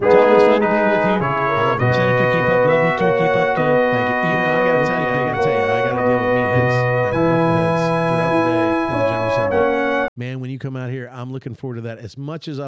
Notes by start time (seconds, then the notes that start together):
0.00 G#3 B3 D#4 G#4
0.59 D#4 G#4 B4
1.19 C#3 E4 C#5
1.48 A#4
1.78 B2 F#4 B4 D#5
2.39 B3
2.68 E5
2.97 A#3 C#5 F#5
3.55 B3 B4 D#5
5.33 A#3 C#5 F#5
5.92 B3 B4 D#5
6.54 B2
7.12 E3 E4 G#5
8.29 E4
8.90 C#4 C#5
9.50 A#3 C#4 F#5